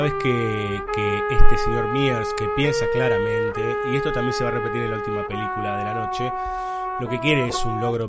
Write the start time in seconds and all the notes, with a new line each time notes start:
0.00 G4
0.87 G#4
2.63 A#4
3.53 G#4
5.31 F#4
7.05 E4
7.51 F#4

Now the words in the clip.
vez que, que este señor Mears, que piensa claramente, y esto también se va a repetir en la última película de la noche, lo que quiere es un logro